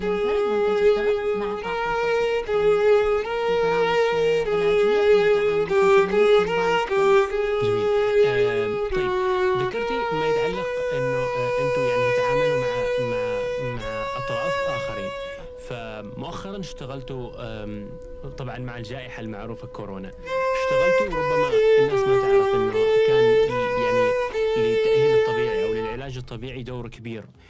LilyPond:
\new Staff \with { instrumentName = "violin" } { \time 4/4 \tempo 4 = 74 gis'2 ais'4 gis'4 | ais'4. gis'4. g'8 gis'8 | ais'8 g'8 gis'2 fis'4 | ais'4 b'2.~ |
b'4 cis''2 b'4~ | b'1~ | b'4 c''4 b'8 a'8 g'4 | a'4 b'4 a'2 | }